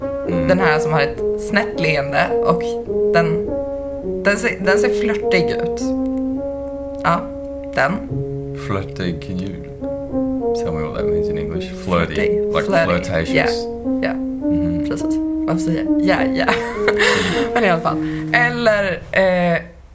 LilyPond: \new Staff \with { instrumentName = "tuba" } { \time 4/4 \tempo 4 = 104 cis'8 c'8 ais4 gis4 cis'4 | ais4 gis4 cis'4 fis4 | gis4 ais4 c'4 cis'4~ | cis'2 cis2~ |
cis4 cis'8 c'8 ais4 gis4 | fis4 gis4 cis'4 c'16 ais8. | c'4 d'4 dis'4. d'8 | c'8 ais8 gis4 ais4 dis4 | }